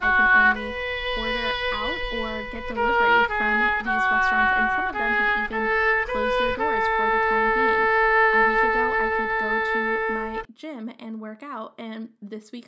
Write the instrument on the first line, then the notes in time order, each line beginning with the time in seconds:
oboe
0.00 F#4
0.55 B4
2.75 A#4
3.28 G#4
3.85 F#4
4.93 G#4
5.51 A4
6.07 B4
6.58 A4